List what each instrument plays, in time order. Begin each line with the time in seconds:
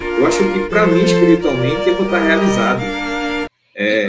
0.00 cello A#3, viola D4, violin F4 A#4
0.69 cello F3, viola F4, violin A4 C5
1.39 cello A#3, violin A#4 D5
2.05 cello G3, viola G4, violin D#5
2.77 cello A#3, viola D4, violin F5